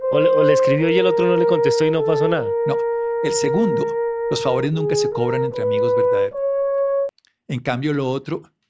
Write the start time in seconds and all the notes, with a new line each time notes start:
0.00 C5
0.78 A#4
1.96 A4
2.34 A#4
4.73 G#4
5.11 A#4
5.52 B4
6.31 C#5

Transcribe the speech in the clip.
O le, o le escribió y el otro no le contestó y no pasó nada. No. El segundo, los favores nunca se cobran entre amigos verdaderos. En cambio, lo otro